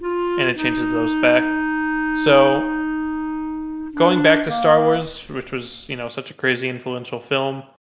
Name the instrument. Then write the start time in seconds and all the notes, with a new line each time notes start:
clarinet
0.00 F4
0.54 D#4
3.93 D4
4.46 A#3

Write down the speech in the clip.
and it changes those back. So going back to Star Wars, which was you know such a crazy influential film,